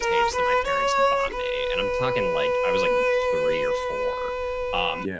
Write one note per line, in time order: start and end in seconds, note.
0.00 0.32 A#4
0.32 0.64 B4
0.64 1.30 C#5
1.32 5.05 B4